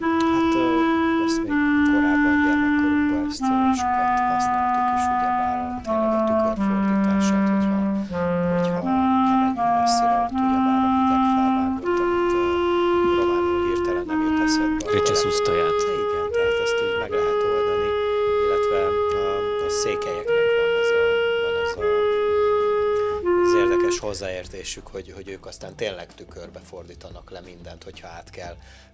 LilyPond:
\new Staff \with { instrumentName = "clarinet" } { \time 4/4 \tempo 4 = 80 e'2 d'2~ | d'8 c'8 b2~ b8. a16~ | a8. g2 f4 c'16~ | c'8. ais4 c'2 f'16~ |
f'2~ f'8. dis'4 gis'16~ | gis'4.~ gis'16 ais'4 gis'4~ gis'16~ | gis'2. ais'4~ | ais'4 gis'2 f'4 | }